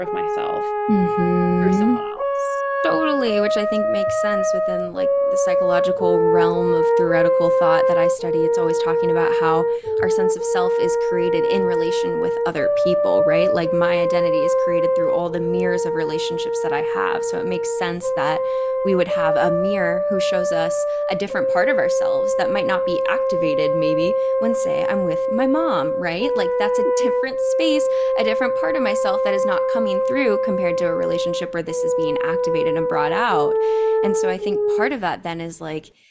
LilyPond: \new Staff \with { instrumentName = "horn" } { \time 4/4 \tempo 4 = 55 gis'2 cis''4 dis''4~ | dis''8 cis''4 a'8 ais'8 c''4 ais'8~ | ais'4 a'8 ais'2 d''8~ | d''8 c''4. ais'2~ |
ais'8 c''4 d''2 c''8~ | c''1 | b'4 c''2.~ | c''4 b'4. a'4 gis'8 | }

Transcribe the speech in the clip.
of myself through Mm-hmm. someone else. Totally, which I think makes sense within like the psychological realm of theoretical thought that I study. It's always talking about how our sense of self is created in relation with other people, right? Like my identity is created through all the mirrors of relationships that I have. So it makes sense that we would have a mirror who shows us a different part of ourselves that might not be activated maybe when say I'm with my mom, right? Like that's a different space, a different part of myself that is not coming through compared to a relationship where this is being activated and brought out. And so I think part of that then is like